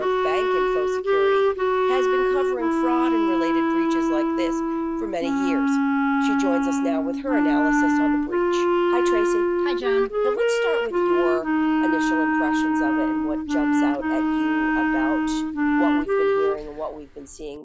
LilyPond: \new Staff \with { instrumentName = "clarinet" } { \time 4/4 \tempo 4 = 116 fis'2 g'4 fis'4~ | fis'4 e'2.~ | e'2 cis'2~ | cis'2 d'2 |
f'2. g'8 gis'8 | ais'4 f'4 dis'2~ | dis'2 d'4 dis'4~ | dis'2 d'4 g'4 | }